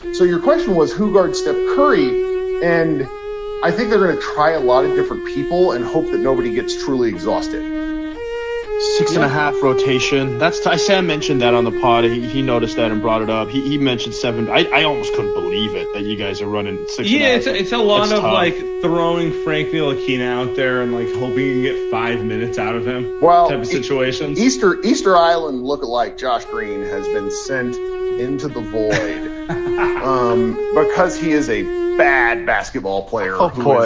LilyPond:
\new Staff \with { instrumentName = "viola" } { \time 4/4 \tempo 4 = 59 f'4 fis'2 gis'4~ | gis'8 fis'8 f'2 dis'4 | ais'8 gis'8 g'4 gis'4 fis'8 f'8 | dis'4 gis'2.~ |
gis'4 fis'2.~ | fis'1~ | fis'2 gis'4 fis'4 | dis'4 f'8 fis'8 gis'8 dis'8 f'4 | }